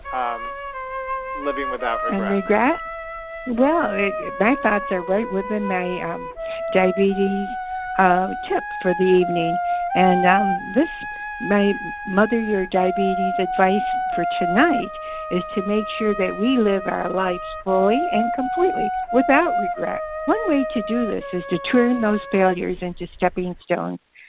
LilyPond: \new Staff \with { instrumentName = "flute" } { \time 4/4 \tempo 4 = 85 cis''4 c''4 cis''8 dis''8 e''4~ | e''4 dis''4 cis''4 b'4~ | b'4 e''4 fis''2 | gis''4 f''4 g''4 gis''4~ |
gis''2 f''4 fis''4 | f''4 dis''2.~ | dis''4 f''4 fis''4 f''4 | dis''2 cis''2 | }